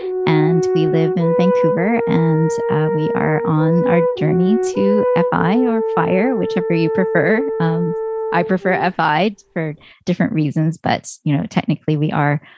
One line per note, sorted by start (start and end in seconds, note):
0.00 1.18 F#4
1.18 1.77 B4
1.77 3.55 A#4
3.57 4.16 B4
4.16 4.74 F#4
4.74 5.33 B4
5.36 8.60 A4
8.60 8.90 G4